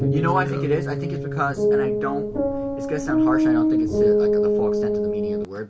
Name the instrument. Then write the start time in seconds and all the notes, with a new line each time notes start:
tuba
0.00 C#3
1.56 G#3
2.34 C#4
3.07 D#4
3.91 G#3